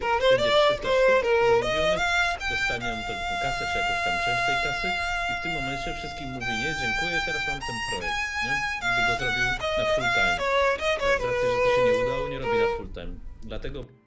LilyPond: \new Staff \with { instrumentName = "violin" } { \time 4/4 \tempo 4 = 150 ais'8 c''8 d''4 c''4 ais'4 | dis''4 f''4 g''4 f''4~ | f''1~ | f''1 |
g''2. ais''4 | gis''2 f''4 fis''4 | dis''4 f''4 cis''4 dis''8 cis''8 | b'2. ais'4 | }